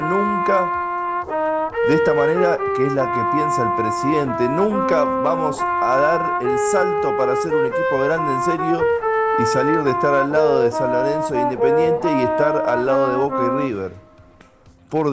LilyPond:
\new Staff \with { instrumentName = "trombone" } { \time 4/4 \tempo 4 = 140 f'2. dis'4 | ais'4. gis'8 g'4 f'4~ | f'2 e'4 c'4~ | c'4 f'2 gis'4~ |
gis'4. ais'8 c''4 f'4 | fis'8 ais'8 a'2 f'4 | ais4 dis'4. d'8 ais4 | dis'2 cis'4 c'4 | }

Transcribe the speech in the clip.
nunca, de esta manera que es la que piensa el presidente, nunca vamos a dar el salto para ser un equipo grande en serio y salir de estar al lado de San Lorenzo e Independiente y estar al lado de Boca y River. Por